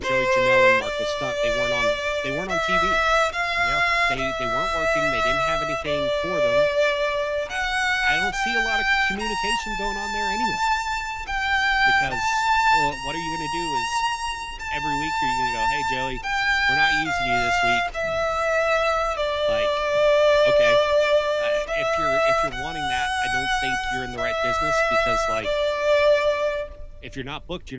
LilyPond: \new Staff \with { instrumentName = "violin" } { \time 4/4 \tempo 4 = 72 c''4 d''2 e''4 | f''4 e''2 d''4~ | d''4 fis''4 g''4 ais''8 a''8~ | a''4. g''4 a''4 ais''8~ |
ais''4. a''2 g''8~ | g''8 f''4 e''4. d''4~ | d''2 e''4 fis''4~ | fis''4 e''4. d''4. | }